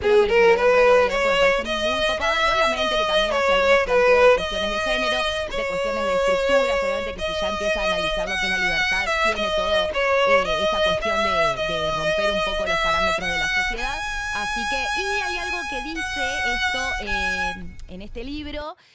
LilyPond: \new Staff \with { instrumentName = "violin" } { \time 4/4 \tempo 4 = 109 gis'8 ais'8 b'4 cis''4 dis''4 | e''4 dis''4 cis''4 b'4 | dis''2 cis''2~ | cis''4 dis''2 fis''4~ |
fis''8 e''8 dis''4 cis''4 dis''4 | e''4 dis''2 e''4 | fis''4 gis''2.~ | gis''4 fis''2 gis''4 | }